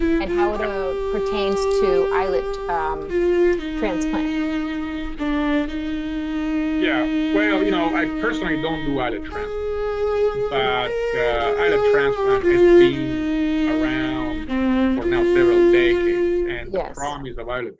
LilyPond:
\new Staff \with { instrumentName = "viola" } { \time 4/4 \tempo 4 = 116 e'8 f'8 g'2.~ | g'2 f'4 dis'4~ | dis'2 d'4 dis'4~ | dis'1~ |
dis'2 gis'2~ | gis'4 ais'4 gis'4. g'8 | f'4 dis'2. | c'4 f'2. | }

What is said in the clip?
and how it uh, pertains to islet um, transplant. Yeah, well, you know, I personally don't do islet transplant, but uh, islet transplant has been around for now several decades, and yes. the promise of islet